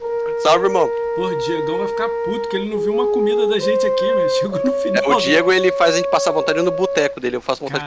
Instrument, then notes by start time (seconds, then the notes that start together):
horn
0.00 A#4
2.70 G#4
3.59 C5
4.49 C#5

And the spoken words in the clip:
Salve, irmão. Pô, o Diegão vai ficar puto que ele não viu uma comida da gente aqui, mas chegou no final. É, o Diego, ele faz a gente passar vontade no boteco dele, eu faço vontade